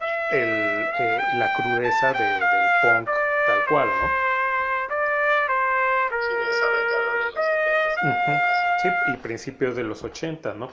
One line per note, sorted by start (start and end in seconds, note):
0.00 0.92 E5
0.92 1.18 F5
1.18 1.79 G5
1.83 2.13 A5
2.14 2.40 G5
2.40 3.01 F5
3.06 3.67 D5
3.67 4.89 C5
4.89 5.48 D5
5.48 6.09 C5
6.11 7.33 A#4
7.36 7.96 D#5
7.96 9.19 F5